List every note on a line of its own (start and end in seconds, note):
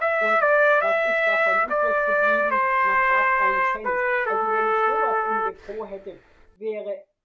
0.00 0.41 E5
0.41 0.81 D5
0.81 1.67 E5
1.69 2.50 D5
2.50 3.79 C5
3.84 4.26 B4
4.26 5.54 A4